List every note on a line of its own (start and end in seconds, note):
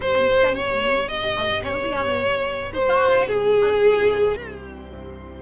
0.01 0.54 C5
0.54 1.08 C#5
1.08 1.62 D#5
1.63 2.72 C#5
2.73 3.27 C5
3.27 4.36 G#4